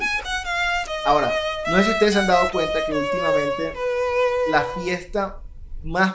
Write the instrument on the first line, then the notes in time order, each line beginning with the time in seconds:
violin
0.00 G#5
0.24 F#5
0.44 F5
0.86 D#5
1.64 E5
2.11 F#5
2.31 E5
2.52 D#5
2.91 C#5
3.74 B4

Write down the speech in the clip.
y todo eso. Ahora, no sé si ustedes se han dado cuenta que últimamente la fiesta más